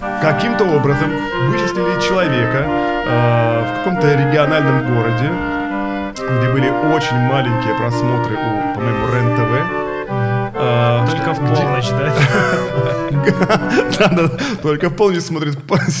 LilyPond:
<<
  \new Staff \with { instrumentName = "flute" } { \time 4/4 \tempo 4 = 137 g'4. a'8 ais'4 c''4 | d''4 dis''4 f''4 g''4 | f''2 dis''4 f''4~ | f''2 dis''4 f''4 |
g''4 a''4 ais''4 g''4 | a''2. g''4 | fis''4 g''4 fis''4 e''4 | d''8 cis''8 d''4 cis''4 b'4 | }
  \new Staff \with { instrumentName = "oboe" } { \time 4/4 d'2 g'8 ais'4 a'8 | ais'4 a'4 ais'2 | c''4 ais'8 gis'8 g'4 c''4 | ais'4 b'4 c''4 ais'4~ |
ais'4 c''4 ais'2 | dis''4 d''4. c''8 b'4 | c''4 b'4 a'8 d''8 b'4~ | b'2 ais'4 fis'4 | }
  \new Staff \with { instrumentName = "clarinet" } { \time 4/4 ais4. c'8 d'4 f'4~ | f'4 dis'4 f'4 dis'4~ | dis'4 d'4 dis'2 | d'2 g'4 f'4 |
dis'2 f'4 dis'8 d'8 | g'2 fis'4 g'4 | a'4 d'8 e'8 fis'4 g'4 | fis'4 g'8 e'8 cis'8 d'16 e'16 d'4 | }
  \new Staff \with { instrumentName = "bassoon" } { \time 4/4 g2. f4 | ais4 c'4 d'4 dis'4 | gis4 ais4 c'8 ais8 gis4~ | gis4 g4 c'4 d'4 |
dis'4 c'4 d'4 dis'4 | c'4 d'4 d4 g4 | a4 b8 cis'8 d'8 b8 g8 a8 | b4 e4 fis4 b,4 | }
>>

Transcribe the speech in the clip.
каким-то образом вычислили человека э, в каком-то региональном городе, где были очень маленькие просмотры у, по-моему, РЕН-ТВ. Э, Только что- в где- полночь, да? Да, да, только в полночь смотрит